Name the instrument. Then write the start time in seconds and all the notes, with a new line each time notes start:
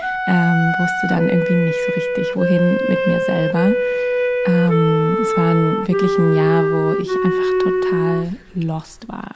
clarinet
0.00 F#5
1.17 B4
2.36 C5
3.53 B4
4.68 A4
5.90 G4
7.05 F#4